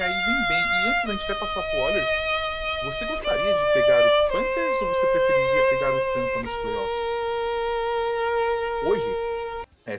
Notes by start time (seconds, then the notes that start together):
0.00 F5
1.06 D#5
3.24 D5
4.29 C5
6.44 A#4